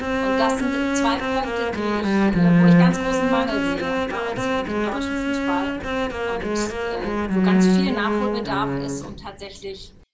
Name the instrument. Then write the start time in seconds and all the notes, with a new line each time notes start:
cello
0.00 C4
0.60 C#4
1.19 C4
1.43 A#3
1.75 G#3
2.03 G3
2.34 F3
2.91 C4
3.49 C#4
3.80 C4
4.10 A#3
4.36 C4
4.67 G#3
4.92 C#4
5.83 C4
6.10 A#3
6.43 G#3
6.69 A#3
7.03 G#3
7.29 F#3
7.87 G#3
8.44 C#3